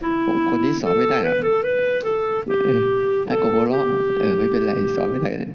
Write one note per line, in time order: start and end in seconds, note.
0.01 0.82 E4
0.82 1.23 A4
1.23 1.42 B4
1.42 1.63 A4
1.63 2.03 B4
2.03 2.44 A4
2.47 3.27 G4
3.27 3.68 A4
3.70 5.30 G4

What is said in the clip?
คนนี้สอนไม่ได้หรอกถ้าโกโหเราะเออไม่เป็นไรสอนไม่ได้